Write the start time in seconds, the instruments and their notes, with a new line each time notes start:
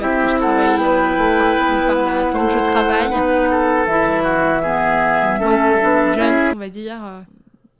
0.00 bassoon C4, clarinet E4, oboe G4, flute E5
0.40 oboe A4, flute F#5
0.76 bassoon B3, oboe B4, flute G5
1.17 bassoon A3
1.57 bassoon B3
1.93 flute F#5
2.33 bassoon A3, oboe C5
3.09 bassoon B3, clarinet D#4, oboe B4
3.50 oboe A4
3.85 bassoon E3, clarinet E4, flute E5
4.23 oboe F#4
4.62 clarinet B3, oboe G#4
5.39 bassoon A3, clarinet C#4, oboe A4
5.81 bassoon B3, clarinet D4
6.15 bassoon C#4, clarinet E4, oboe G#4